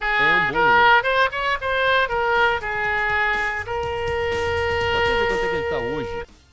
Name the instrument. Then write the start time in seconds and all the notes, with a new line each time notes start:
oboe
0.00 G#4
0.53 A#4
1.03 C5
1.31 C#5
1.61 C5
2.08 A#4
2.61 G#4
3.66 A#4